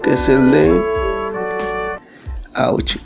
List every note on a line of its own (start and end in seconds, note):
0.00 0.68 B3
0.00 0.66 D4
0.00 0.33 F#4
0.00 0.65 B4
0.33 0.66 G#4
0.65 1.00 A3
0.65 1.34 E4
0.65 1.30 C#5
0.71 1.98 A4
1.00 1.33 G3
1.32 1.98 F#3
1.32 1.98 F#4
1.32 1.98 D5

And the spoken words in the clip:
que es el de... Ouch,